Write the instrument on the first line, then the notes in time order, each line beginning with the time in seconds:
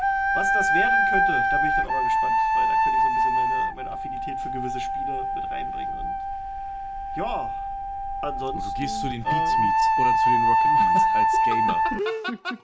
flute
0.00 G5
1.87 A5
3.70 G5
9.24 A5